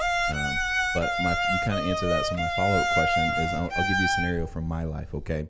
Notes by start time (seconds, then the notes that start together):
0.00 F5
0.33 F#5
1.01 F5
1.70 D#5
2.36 F5
3.69 G5